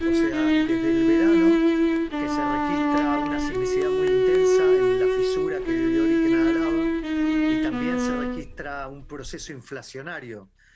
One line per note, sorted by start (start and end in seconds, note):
0.00 0.32 E4
0.32 0.67 D#4
0.67 2.08 E4
2.11 3.51 D4
3.51 5.63 F#4
5.65 7.03 E4
7.03 7.71 D#4
7.71 8.41 B3